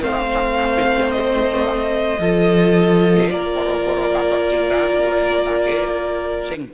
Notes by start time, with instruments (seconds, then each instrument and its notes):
0.00 cello A3, viola C4, violin C5 F5
1.11 violin D#5
2.18 cello F3, viola F4, violin A4
3.29 cello A#3, violin A#4 D5